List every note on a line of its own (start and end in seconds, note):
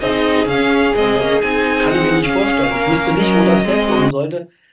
0.00 0.45 C4
0.00 0.48 D#4
0.00 2.69 G#4
0.00 0.47 D#5
0.45 0.92 C#4
0.45 0.95 C#4
0.45 0.94 F5
0.95 1.17 G#3
0.95 1.20 C4
0.95 1.41 D#5
1.17 1.41 A#3
1.17 1.41 C#4
1.41 2.22 C4
1.41 2.23 D#4
1.41 1.88 G#5
1.89 2.23 F#5
2.22 2.68 C#4
2.22 3.64 C#4
2.22 3.17 F5
2.68 3.15 A#3
2.68 3.63 A#4
3.18 3.64 F#3
3.18 4.11 D#5
3.64 4.11 G#3
3.64 4.11 C4
3.64 3.88 G#4
3.88 4.11 F#4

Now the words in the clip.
Das äh, also kann ich mir nicht vorstellen. Ich wüsste nicht, wo das herkommen sollte.